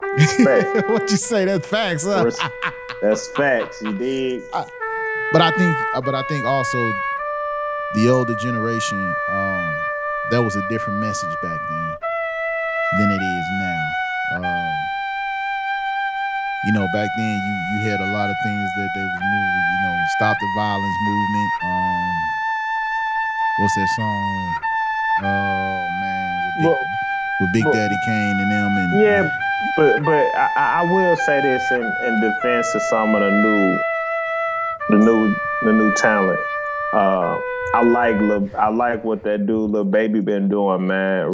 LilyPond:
\new Staff \with { instrumentName = "trumpet" } { \time 4/4 \tempo 4 = 50 g'4 b'2. | a'4 cis''4 d''2~ | d''2 e''4 fis''4 | g''2 fis''2 |
g''4 ais''4 a''2 | ais''8 a''8 g''2 fis''4~ | fis''8 g''8 a''4 g''8 fis''8 e''4~ | e''4 d''2 b'4 | }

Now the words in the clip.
Respect. what you say? That's facts. Huh? That's facts. You dig? but I think, uh, but I think also the older generation, um, that was a different message back then than it is now. Uh, you know, back then you you had a lot of things that they was moving. You know, stop the violence movement. Um, what's that song? Oh man, with Big Well, with Big well, Daddy Kane and them and Yeah, but but I, I will say this in, in defense of some of the new the new the new talent. Uh, I like Lil, I like what that dude Lil Baby been doing, man.